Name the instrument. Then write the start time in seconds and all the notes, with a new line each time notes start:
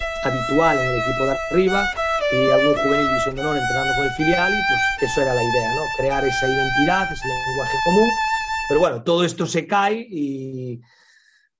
violin
0.00 E5
1.66 F#5
1.96 E5
2.20 D5
2.76 E5
3.37 F#5
4.18 G5
4.98 A5
6.10 G5
7.21 A5